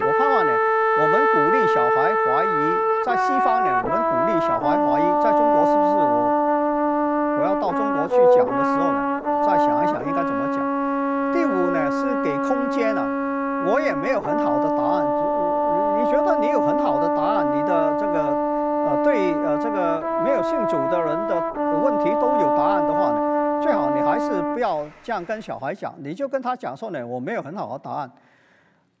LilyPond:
\new Staff \with { instrumentName = "trombone" } { \time 4/4 \tempo 4 = 78 a'1 | fis'4 e'4 d'2~ | d'2 cis'8 b8 cis'4 | d'4 cis'2.~ |
cis'2~ cis'8 d'4.~ | d'1~ | d'2 e'2 | d'1 | }